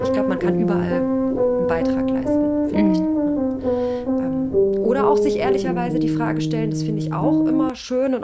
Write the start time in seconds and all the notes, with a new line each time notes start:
0.00 C4
0.41 F3
0.90 C4
1.36 B3
1.79 C4
2.24 D4
2.74 D#4
3.15 D4
3.36 C4
3.63 B3
4.05 C4
4.52 G3
4.96 G#3
5.43 G3
5.63 F3
5.86 D#3
7.21 D#4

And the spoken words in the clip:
ich glaube, man kann überall einen Beitrag leisten, vielleicht. Mhm. Ne? Ähm, oder auch sich ehrlicherweise die Frage stellen, das finde ich auch immer schön und